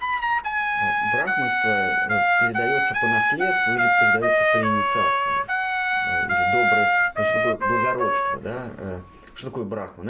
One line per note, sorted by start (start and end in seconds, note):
0.00 0.21 B5
0.21 0.42 A#5
0.43 1.25 G#5
1.25 2.09 F#5
2.09 2.51 F5
2.53 2.93 F#5
2.93 3.35 G#5
3.39 3.77 F#5
3.77 4.19 F5
4.21 4.62 D#5
4.62 5.46 C#5
5.47 6.28 F#5
6.28 7.12 F5
7.15 7.57 D#5
7.60 7.98 C5
7.98 8.40 C#5